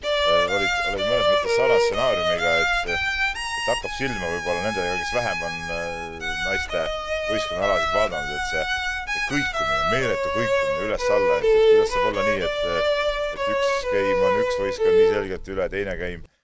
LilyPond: \new Staff \with { instrumentName = "violin" } { \time 4/4 \tempo 4 = 126 d''4 f''4 d''4 ais'4 | dis''4 f''4 g''4 ais''4 | gis''1~ | gis''4 fis''4 dis''2 |
e''4 fis''2 gis''8 fis''8 | e''4 cis''2 b'4 | a'4 b'8 cis''8 d''2 | cis''4 b'2 a'4 | }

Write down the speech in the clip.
äh, olid, olid mõnes mõttes sarnase stsenaariumiga, et et hakkab silma võib-olla nendele, kes vähem on äh, naiste võistkonnaalasid vaadanud, et see, see kõikumine, meeletu kõikumine üles-alla, et, et kuidas saab olla nii, et et üks game on üks võistkond nii selgelt üle, teine game,